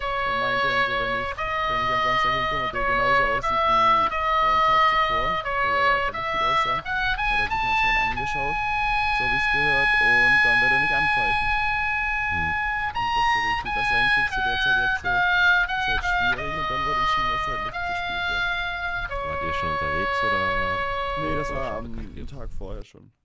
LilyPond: \new Staff \with { instrumentName = "oboe" } { \time 4/4 \tempo 4 = 88 cis''2 dis''2 | cis''4 e''4 dis''2 | cis''4 e''4 fis''8 gis''8 a''4 | gis''1~ |
gis''2. ais''4 | gis''4 fis''4 f''4 fis''8 f''8 | dis''2 f''2 | cis''1 | }